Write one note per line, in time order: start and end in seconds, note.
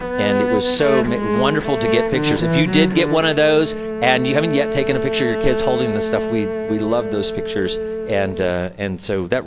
0.00 0.78 B3
0.78 1.05 A3
1.06 1.59 G#3
1.63 2.12 A3
2.12 2.39 D3
2.39 2.65 E3
2.65 2.92 F#3
2.93 3.20 D3
3.20 8.51 A3